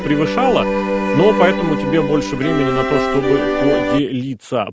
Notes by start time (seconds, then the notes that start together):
0.00 G3 D4 B4
2.40 C4 G4 E5
3.20 B3 D4 D5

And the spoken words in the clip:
превышала но поэтому тебе больше времени на то, чтобы поделиться.